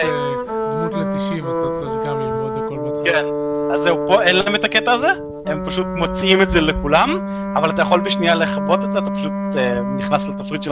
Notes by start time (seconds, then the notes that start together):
0.00 B3
0.47 A3
0.90 G3
1.40 E3
1.83 A3
2.71 D3
5.43 F#3
7.04 G3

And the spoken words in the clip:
אה, דמות ל-90, אז אתה צריך גם ללמוד הכל מההתחלה. כן. אז זהו, פה אין להם את הקטע הזה, הם פשוט מוציאים את זה לכולם, אבל אתה יכול בשנייה לכבות את זה, אתה פשוט uh, נכנס לתפריט של